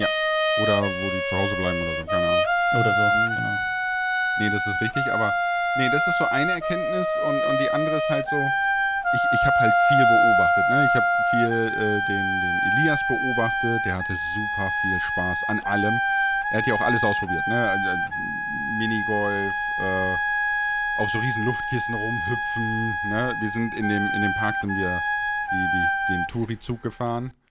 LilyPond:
\new Staff \with { instrumentName = "clarinet" } { \time 4/4 \tempo 4 = 73 dis''4 cis''4. dis''8 f''4 | fis''2 f''2 | dis''2 g''4 f''4~ | f''2 g''2~ |
g''4 gis''2 g''4 | gis''4 g''4 gis''2~ | gis''1~ | gis''4 g''4 gis''4 g''4 | }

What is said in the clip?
Oder wo die zu Hause bleiben oder so, keine Ahnung. Oder so, Mhm. genau. Nee, das ist richtig, aber nee, das ist so eine Erkenntnis und, und die andere ist halt so, ich, ich habe halt viel beobachtet, ne? Ich habe viel äh, den, den Elias beobachtet, der hatte super viel Spaß an allem. Er hat ja auch alles ausprobiert, ne? Äh, Minigolf, äh, auf so riesen Luftkissen rumhüpfen, ne? Wir sind in dem, in dem Park sind wir die, die, den Touri-Zug gefahren.